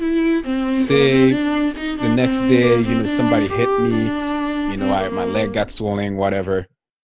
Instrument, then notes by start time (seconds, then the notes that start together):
viola
0.00 E4
0.44 C4
0.88 A#3
1.09 C4
1.29 D4
1.76 D#4
1.97 D4
2.19 C4
2.62 A#3
2.84 C4
3.04 D4
3.48 G4
3.90 D4
4.77 C4
4.97 A#3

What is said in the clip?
Say the next day, you know, somebody hit me, you know, I my leg got swollen, whatever,